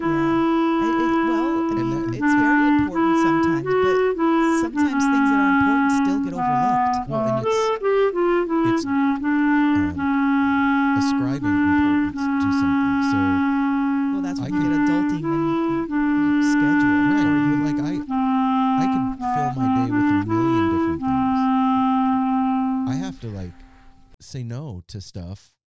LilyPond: \new Staff \with { instrumentName = "clarinet" } { \time 4/4 \tempo 4 = 83 e'2. d'4 | e'4 fis'8. e'8. d'16 cis'4~ cis'16~ | cis'8. b4 a8 a'8 g'8 f'8 e'16~ | e'16 cis'8 d'4 cis'2 d'16~ |
d'8. cis'2.~ cis'16 | d'4 e'4 d'2~ | d'4 c'4. b8 c'8 d'8 | e'4 c'2. | }